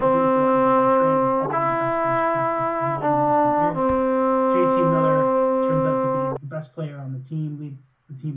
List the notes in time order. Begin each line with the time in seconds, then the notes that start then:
0.00 C4
1.51 E4
3.00 D4
3.73 C4